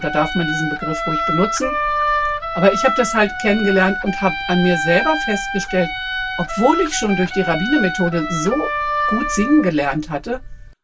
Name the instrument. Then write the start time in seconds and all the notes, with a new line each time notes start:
oboe
0.00 F#5
0.79 E5
1.61 D5
2.40 E5
3.25 F#5
4.05 G5
5.67 F#5
6.48 E5
6.90 F#5
7.08 G5
7.30 F#5
8.11 E5
8.49 D5